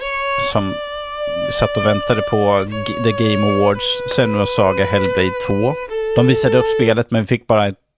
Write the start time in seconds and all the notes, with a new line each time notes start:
0.00 C#5
0.52 D5
2.71 C#5
3.74 B4
5.89 A4